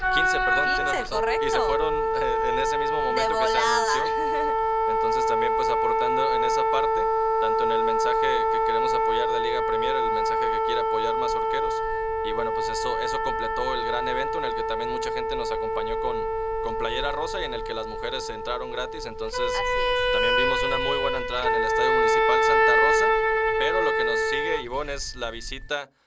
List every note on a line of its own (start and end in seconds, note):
0.00 1.07 F#4
1.12 19.31 A4
19.31 21.43 B4
21.43 24.64 A4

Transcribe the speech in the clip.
15, perdón, 15, tienes razón. correcto. Y se fueron eh, en ese mismo momento que se anunció. Entonces también pues aportando en esa parte, tanto en el mensaje que queremos apoyar de Liga Premier, el mensaje que quiere apoyar más orqueros, Y bueno, pues eso, eso completó el gran evento en el que también mucha gente nos acompañó con, con playera rosa y en el que las mujeres entraron gratis. Entonces, Así es. también vimos una muy buena entrada en el Estadio Municipal Santa Rosa. Pero lo que nos sigue, Ivonne, es la visita